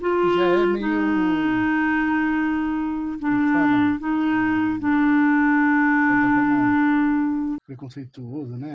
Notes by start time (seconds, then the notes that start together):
0.00 F4
0.79 D#4
3.19 D4
3.99 D#4
4.79 D4